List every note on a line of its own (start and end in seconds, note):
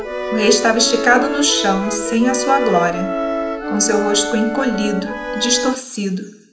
0.00 0.74 B3
0.00 0.76 F#4
0.00 0.71 B4
0.00 0.72 D5
0.72 1.10 C#4
0.72 2.16 E4
0.72 1.81 A4
0.72 1.44 C#5
1.10 1.46 D4
1.47 2.17 E4
1.47 2.19 B4
1.82 2.00 G#4
2.04 2.22 A#4
2.16 2.89 B3
2.16 2.87 F#4
2.16 2.88 B4
2.16 2.91 D5
2.88 3.60 C#4
2.88 3.60 E4
2.88 5.02 A4
2.88 3.59 E5
3.59 4.68 D4
3.59 5.75 D4
3.59 5.01 F#5
4.69 5.05 C#4
5.02 5.75 B3
5.02 5.75 B4
5.02 5.74 G#5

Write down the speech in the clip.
O rei estava esticado no chão, sem a sua glória, com seu rosto encolhido e distorcido